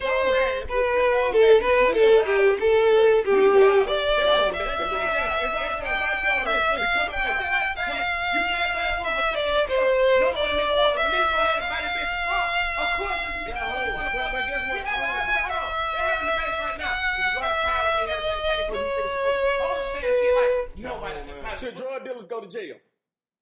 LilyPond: \new Staff \with { instrumentName = "violin" } { \time 4/4 \tempo 4 = 93 c''4 b'4 a'8 b'8 a'8 g'8 | a'4 g'4 d''4 e''4~ | e''4 g''4 e''8 f''8 g''4 | f''2 e''8 d''8 c''4 |
d''4 e''4 f''2~ | f''4 g''2 gis''4 | e''2 fis''4 e''4 | dis''4 cis''2 b'4 | }